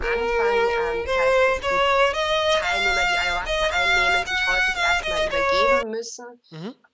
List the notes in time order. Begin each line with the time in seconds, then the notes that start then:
0.01 A#4
1.05 C5
1.62 C#5
2.13 D#5
2.62 F5
3.46 D#5
3.71 F5
4.26 F#5
4.75 F5
5.02 D#5
5.30 C#5